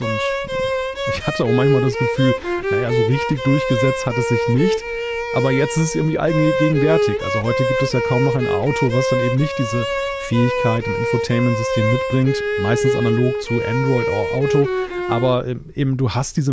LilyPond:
\new Staff \with { instrumentName = "violin" } { \time 4/4 \tempo 4 = 125 cis''4 c''4 cis''8 dis''8 gis'4 | ais'8 c''8 f'8 g'8 a'8 ais'8 c''4~ | c''8 ais'4 a'8 ais'2~ | ais'4 c''4 gis'4 cis''8 c''8~ |
c''8 ais'4 gis'8 ais'8 c''4 cis''8~ | cis''4. b'4 ais'4 c''8~ | c''4. gis'2~ gis'8 | ais'2 gis'8 fis'8 f'4 | }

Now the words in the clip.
und ich hatte auch manchmal das Gefühl, naja, so richtig durchgesetzt hat es sich nicht. Aber jetzt ist es irgendwie allgegenwärtig. Also heute gibt es ja kaum noch ein Auto, was dann eben nicht diese Fähigkeit im Infotainment-System mitbringt. Meistens analog zu Android oder Auto. Aber ähm, eben du hast diese